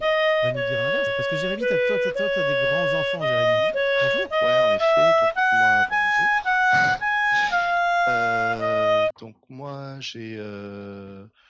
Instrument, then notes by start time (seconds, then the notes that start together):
clarinet
0.00 D#5
0.54 C#5
1.60 B4
2.15 C#5
3.20 D#5
3.74 C#5
4.30 D#5
4.79 E5
5.35 F#5
5.89 G#5
6.44 F#5
7.00 G#5
7.50 F5
8.58 D#5